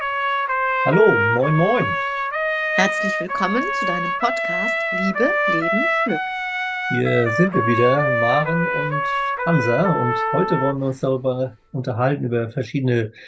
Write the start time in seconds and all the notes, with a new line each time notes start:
0.00 C#5
0.48 C5
0.92 A#4
1.42 C#5
2.31 D#5
3.28 C#5
4.20 E5
5.14 D5
5.61 E5
6.08 F#5
7.04 E5
7.25 D5
7.52 C#5
7.97 D5
8.44 B4
8.90 C#5
9.37 B4
9.83 A4